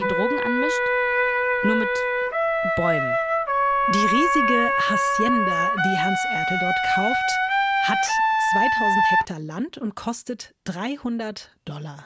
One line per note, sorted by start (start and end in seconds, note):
0.00 2.31 B4
2.31 3.47 E5
3.47 5.77 C#5
5.77 7.49 F#5
7.49 8.07 G5
8.08 9.23 A5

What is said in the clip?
die Drogen anmischt, nur mit Bäumen. Die riesige Hacienda, die Hans Ertel dort kauft, hat 2000 Hektar Land und kostet 300 Dollar.